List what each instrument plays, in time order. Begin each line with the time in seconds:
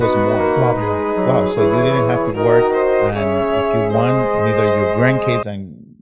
0.00 bassoon B3, horn D#4, violin F#4, flute B4
0.38 bassoon A#3
0.75 bassoon G#3, violin G#4
1.15 bassoon F#3
1.54 bassoon E3, horn E4, flute C#5
2.33 bassoon D#3, horn F#4, violin A#4, flute D#5
2.72 violin C5
3.11 bassoon C#3, horn G#4, violin C#5, flute E5
3.89 bassoon G#3, violin C5, flute D#5